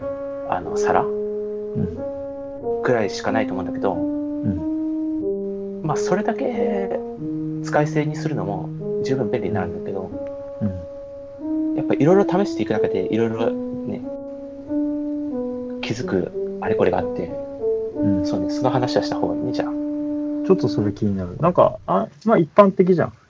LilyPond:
\new Staff \with { instrumentName = "tuba" } { \time 4/4 \tempo 4 = 92 cis'4 gis2 cis'4 | ais4 c'4 d'4 dis'4 | g4 gis4 ais4 dis4~ | dis4. gis2 cis'8~ |
cis'4. dis'4 e'4 a8~ | a8 b4 cis'4 d'4 b8~ | b8 fis8 g8 a8 b8 cis'8 a8 d'8~ | d'1 | }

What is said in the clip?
あの、皿？うん。くらいしかないと思うんだけど、うん。まあそれだけ使い捨てにするのも十分便利になるんだけど、うん。やっぱいろいろ試していく中でいろいろね、気づくあれこれがあって、うん。そうね、その話はした方がいいね、じゃあ。ちょっとそれ気になる。なんか、あ、まあ一般的じゃん。